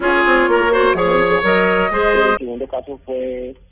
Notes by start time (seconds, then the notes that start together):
0.00 C#4 F4 G#4 C#5
0.26 C4
0.47 A#3 A#4
0.71 F#4 C5
0.94 F3 G#4 C#5
1.42 F#3 A#4 D#5
1.90 G#3 G#4 C5